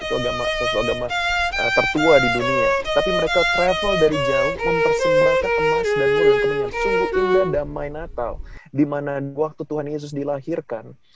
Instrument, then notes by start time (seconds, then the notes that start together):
violin
0.00 D#5
1.08 F5
1.51 G5
1.97 F5
2.39 C#5
2.84 D#5
3.26 F5
3.67 D#5
4.12 C#5
4.59 A#4
4.98 C5
5.42 A#4
5.83 G#4
6.72 A#4
7.11 F#4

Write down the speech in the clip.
Itu agama satu agama uh, tertua di dunia. Tapi mereka travel dari jauh mempersembahkan emas dan mur dan kemenyan. Sungguh indah damai Natal di mana waktu Tuhan Yesus dilahirkan,